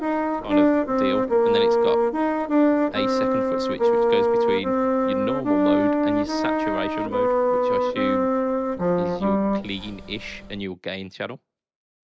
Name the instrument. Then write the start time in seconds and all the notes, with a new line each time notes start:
bassoon
0.00 D#4
0.48 D4
0.86 C4
1.28 A#3
2.12 D#4
2.48 D4
2.94 C4
3.78 A#3
4.62 C4
5.43 D4
6.26 D#4
7.10 B3
7.94 C4
8.78 F3
9.19 G3